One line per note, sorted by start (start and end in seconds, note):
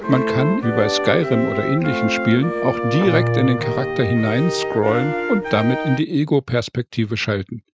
0.00 0.61 A3
0.00 0.60 E4
0.00 0.62 A4
0.00 0.61 C5
0.61 1.21 B3
0.61 1.22 D4
0.61 1.82 G4
0.61 1.21 D5
1.22 2.43 C4
1.22 1.83 C4
1.22 1.82 E5
1.82 2.40 A3
1.82 3.61 F4
1.82 2.41 F5
2.40 3.00 A#3
2.40 4.21 A#3
2.40 3.61 D5
3.04 3.59 A#2
3.59 4.19 D#3
3.59 4.20 G4
3.59 4.81 D#5
4.20 4.82 D#4
4.20 4.81 G4
4.20 5.99 A#4
4.82 5.42 D4
4.82 5.41 F4
4.82 5.42 F5
5.41 5.99 D#4
5.41 5.99 G5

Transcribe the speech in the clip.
Man kann, wie bei Skyrim oder ähnlichen Spielen, auch direkt in den Charakter hinein scrollen und damit in die Ego-Perspektive schalten.